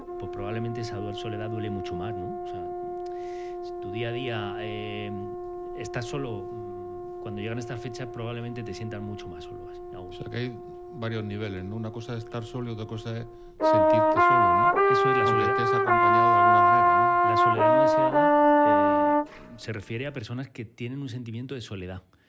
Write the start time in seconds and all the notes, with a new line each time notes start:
0.00 F4
13.61 D#4
14.17 F4
14.76 G4
15.87 F4
17.58 D#4
18.12 D4